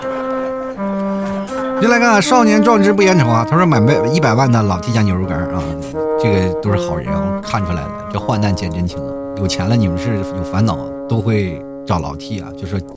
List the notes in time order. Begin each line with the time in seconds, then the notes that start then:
0.00 C4
0.76 G3
1.47 C4
2.24 D4
2.97 D#4
3.70 D#3
4.41 G#3
5.20 C#3
5.92 D#3
6.64 F3
7.05 G3
7.41 G#3
8.15 G#2
8.88 C#3